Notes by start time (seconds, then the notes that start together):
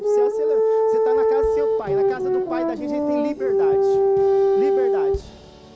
0.00 G#4
0.31 A4
1.85 G4
2.16 F#4
2.45 E4
2.76 D4
3.37 G4